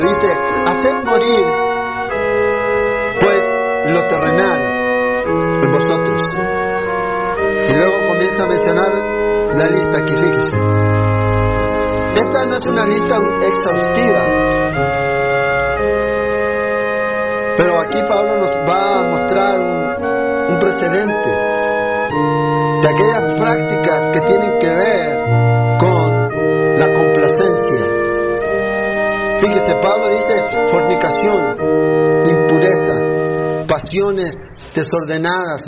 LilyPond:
<<
  \new Staff \with { instrumentName = "trumpet" } { \time 4/4 \tempo 4 = 57 cis''4 fis''4 e''2 | dis''4 cis''2 dis''4 | b'4 ais'4 gis'2 | cis''4 dis''4 f''4 dis''4~ |
dis''4 f''2 fis''4 | gis''4 ais''4 fis''4 f''4~ | f''4 dis''4 d''4 dis''4 | f''2 dis''2 | }
  \new Staff \with { instrumentName = "horn" } { \time 4/4 gis'4 ais'4 b'4 cis''4~ | cis''8 b'4. ais'2~ | ais'8 gis'4 g'8 dis'2 | gis'8 ais'8 c''4 cis''4 c''4~ |
c''4 cis''2. | b'4 ais'2.~ | ais'8 gis'8 g'4 f'4 g'4 | c''4 ais'8 gis'8 g'2 | }
  \new Staff \with { instrumentName = "trombone" } { \time 4/4 f'4 fis'4 gis'4 fis'4~ | fis'4 gis'4 fis'8 f'8 dis'4~ | dis'2 c'2 | cis'4 fis'4 gis'2~ |
gis'2. cis'4 | dis'4 f'4 dis'2 | d'4 ais2~ ais8 dis'8~ | dis'4 d'4 ais2 | }
  \new Staff \with { instrumentName = "tuba" } { \time 4/4 cis'8 c'8 ais4 gis4 ais4 | b4 e4 fis4 g4 | gis4 dis4 gis,4 gis8 fis8 | f8 fis8 f8 dis8 cis4 gis4~ |
gis4 cis'4 b4 ais4 | gis4 d4 dis4 ais4 | ais,4 dis4 gis4 g4 | gis4 ais4 dis2 | }
>>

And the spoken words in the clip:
dice, haced morir, pues, lo terrenal en vosotros. Y luego comienza a mencionar la lista aquí, fíjese. Esta no es una lista exhaustiva, pero aquí Pablo nos va a mostrar un, un precedente de aquellas prácticas que tienen que ver con la complacencia. Fíjese, Pablo dice fornicación, impureza, pasiones desordenadas,